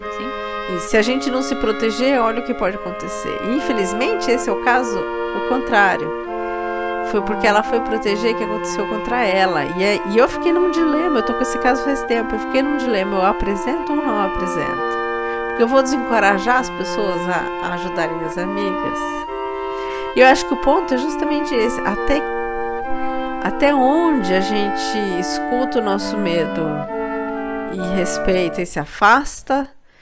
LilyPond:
<<
  \new Staff \with { instrumentName = "flute" } { \time 4/4 \tempo 4 = 67 dis''4 f''2 dis''4 | f''4 d''2 f''4 | g''4 a''2.~ | a''8 g''2 a''4.~ |
a''8 g''2 a''4.~ | a''8 ais''2 a''4.~ | a''8 g''2 a''8 g''4 | fis''4 e''2 d''4 | }
  \new Staff \with { instrumentName = "oboe" } { \time 4/4 c''4 cis''2 c''4~ | c''4 ais'2 c''4 | ais'8 c''2. d''8~ | d''4. c''2 d''8~ |
d''4. c''2~ c''8~ | c''8 d''4 c''2 d''8~ | d''4. c''8. ais'16 a'4.~ | a'4 b'4 a'8 g'8 fis'4 | }
  \new Staff \with { instrumentName = "clarinet" } { \time 4/4 gis'1 | f'1~ | f'8 e'8 f'2.~ | f'4. e'4 f'4.~ |
f'4. e'4 f'4.~ | f'4. g'4 f'4.~ | f'4. e'2~ e'8~ | e'8 d'4 cis'16 b16 cis'4 a4 | }
  \new Staff \with { instrumentName = "bassoon" } { \time 4/4 gis4 cis'2 gis4 | a4 ais2 a4 | g8 c'8 f4. f'8 e'8 d'8 | c'8 ais4 c'4 f'8 e'8 d'8 |
c'8 ais4 c'4 f4 f'8 | e'8 d'4 e'4 f'8 e'8 d'8 | c'8 ais4 c'4 cis'4. | d'4 g4 a4 d4 | }
>>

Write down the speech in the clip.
Sim. E se a gente não se proteger, olha o que pode acontecer. Infelizmente, esse é o caso, o contrário. Foi porque ela foi proteger que aconteceu contra ela. E, é, e eu fiquei num dilema. Eu tô com esse caso faz tempo. Eu fiquei num dilema. Eu apresento ou não apresento? Porque eu vou desencorajar as pessoas a, a ajudarem as amigas. E eu acho que o ponto é justamente esse. Até, até onde a gente escuta o nosso medo e respeita e se afasta